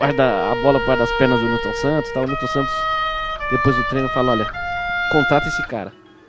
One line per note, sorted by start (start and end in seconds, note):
0.00 2.26 A#4
2.27 3.39 D#5
3.39 3.94 D5
3.94 4.51 D#5
4.53 5.66 F5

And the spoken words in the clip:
a bola por das pernas do Newton Santos. Tal. O Newton Santos, depois do treino, fala: Olha, contrata esse cara.